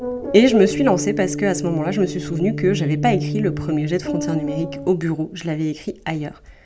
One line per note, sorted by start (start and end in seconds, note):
0.00 0.22 B3
0.24 0.46 C#4
0.48 0.68 A3
0.68 4.02 D3
4.05 4.45 D4
4.45 4.87 C#4